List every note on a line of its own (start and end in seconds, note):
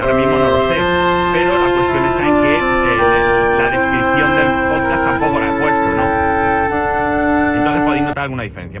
0.00 0.75 C4
0.00 0.74 G4
0.00 2.22 C5
0.00 0.75 E5
0.74 1.51 F3
0.74 3.71 F4
0.74 2.97 A5
1.52 1.86 F4
1.86 2.21 E4
2.21 2.58 D4
2.21 3.71 D5
2.59 2.96 C4
2.97 3.71 A#3
2.97 5.19 G5
3.71 5.19 C4
3.71 6.67 E4
3.71 4.82 C5
4.82 5.19 A#4
5.19 6.68 C#4
5.19 8.13 A4
5.19 5.93 A5
5.96 6.68 G5
6.67 8.13 D4
6.67 8.13 F#5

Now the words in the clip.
Ahora mismo no lo sé. Pero la cuestión está en que eh, la descripción del podcast tampoco la he puesto, ¿no? Entonces podéis notar alguna diferencia.